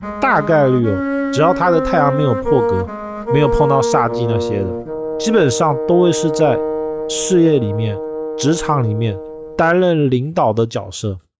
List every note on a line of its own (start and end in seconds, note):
0.02 0.81 G#3
0.81 1.62 C#4
1.63 2.43 C4
2.43 2.84 A#3
2.86 3.25 G#3
3.25 4.05 A#3
4.05 4.84 A#2
4.84 9.70 D#3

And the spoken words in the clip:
大概率哦，只要他的太阳没有破格，没有碰到煞忌那些的，基本上都会是在事业里面、职场里面担任领导的角色。